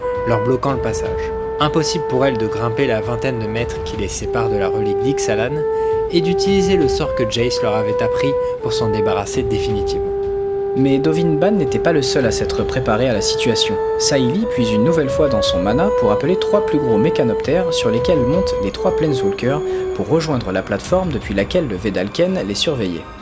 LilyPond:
\new Staff \with { instrumentName = "horn" } { \time 4/4 \tempo 4 = 96 b'4 a'2.~ | a'2~ a'8. g'4~ g'16~ | g'8. a'4 g'4. c''8 b'16~ | b'4.~ b'16 a'4 g'4~ g'16~ |
g'1~ | g'4 a'2 b'4 | cis''4 b'4 a'2 | b'2 a'8 g'8 fis'4 | }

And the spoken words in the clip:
leur bloquant le passage. Impossible pour elles de grimper la vingtaine de mètres qui les séparent de la relique d'Ixalan et d'utiliser le sort que Jace leur avait appris pour s'en débarrasser définitivement. Mais Dovin Ban n'était pas le seul à s'être préparé à la situation. Saïli puise une nouvelle fois dans son mana pour appeler trois plus gros mécanoptères sur lesquels montent les trois Planeswalkers pour rejoindre la plateforme depuis laquelle le Vedalken les surveillait.